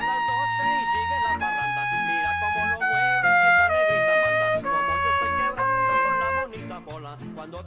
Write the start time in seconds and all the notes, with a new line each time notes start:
0.00 A#5
1.39 G#5
2.79 F#5
3.23 F5
3.68 D#5
4.63 C#5
5.57 C5